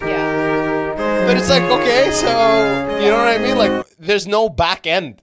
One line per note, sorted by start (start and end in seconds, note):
0.00 0.96 D#3
0.00 1.42 D#4
0.00 0.96 G4
0.00 0.96 A#4
0.96 1.20 G#3
0.96 3.13 G#4
0.96 1.45 C5
1.20 1.44 F#3
1.42 1.66 F3
1.42 1.90 F4
1.42 1.91 C#5
1.66 1.90 D#3
1.91 2.16 C#3
1.91 2.39 D#4
1.91 2.37 D#5
2.16 2.38 C3
2.37 2.86 C#3
2.37 3.35 C#4
2.37 2.85 F5
2.89 3.33 G#3
2.89 3.82 D#5
3.14 3.34 A#4
3.33 3.81 G#2
3.33 3.82 C4
3.33 3.58 G#4
3.60 3.82 F#4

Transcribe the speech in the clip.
Yeah. Mental But it's like, okay, so you know what I mean? Like, there's no back end.